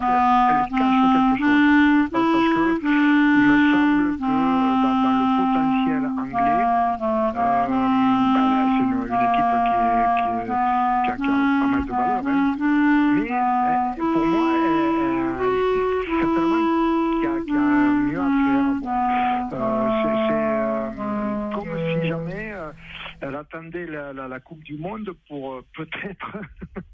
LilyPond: \new Staff \with { instrumentName = "clarinet" } { \time 4/4 \tempo 4 = 86 b4 c'4 d'4 e'4 | d'2 c'2~ | c'4 ais4 a8 ais8 c'4~ | c'4 ais2 b4 |
cis'4 b8 cis'8 d'4 b4 | e'2 fis'4 e'4~ | e'4 d'4 cis'4 b4 | a2 gis4 e4 | }